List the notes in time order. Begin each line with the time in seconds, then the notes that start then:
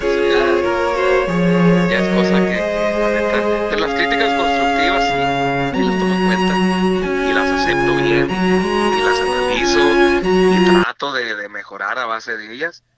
0.00 C#4 F4 G#4 C#5
0.31 C4
0.62 A#3 A#4
0.93 F#4 C5
1.27 F3 G#4 C#5
1.90 F#3 A#4 D#5
2.53 G#3 G#4 C5
3.81 C#4 C#5 F5
5.09 C#3
5.73 F#3 F#4 A#5
7.01 C#4 G#5
7.64 C#3 F4
8.28 F#3 F#4 A#5
8.61 G#3
8.94 A#3
9.26 B3
9.55 C#4 F4 G#5
10.21 F#3 F#4 A#5
10.55 F4